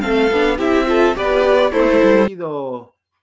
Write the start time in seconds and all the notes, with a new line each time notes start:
0.00 A3 C4 A4 F5
0.31 B3 D4
0.57 C4 E4 G4 E5
0.86 F4 A4
1.14 B3 G4 B4 D5
1.71 A3 E4 A4 C5
2.03 G3